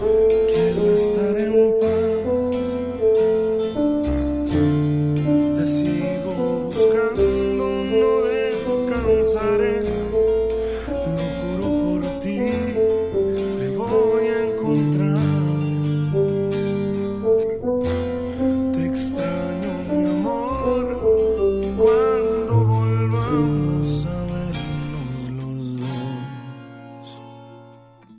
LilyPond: \new Staff \with { instrumentName = "tuba" } { \time 4/4 \tempo 4 = 80 a4 gis4 a4 b4 | a4 d'4 d4 d'4 | cis'8 b8 a8 g4 a4 b8 | a8 gis4 a4 cis'4 d'8 |
cis'8 b8 a8 g4 a4 d8~ | d4. g4. a8 b8~ | b8 c'4 cis'4 d'8 cis'8 b8 | a8 g8 a4 a,4 d4 | }